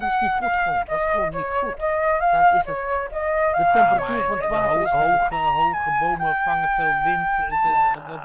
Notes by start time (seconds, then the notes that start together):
0.00 F#5
0.41 F5
0.88 D#5
1.32 C#5
1.78 D#5
2.19 F5
2.65 C#5
3.11 D#5
3.53 F5
3.97 C#5
4.41 D#5
4.85 F5
5.30 A#5
5.73 G#5
6.18 G5
7.50 A5